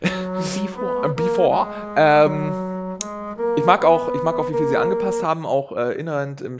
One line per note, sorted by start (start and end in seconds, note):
0.02 0.75 F#3
0.75 1.12 B3
1.16 1.48 A#3
1.48 2.23 G#3
2.23 2.98 F#3
2.99 3.36 G#3
3.36 3.74 A#3
3.78 4.51 B3
4.51 5.25 A#3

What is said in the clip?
Before. before. Ähm, ich mag auch, ich mag auch, wie viel sie angepasst haben, auch äh, inhärent im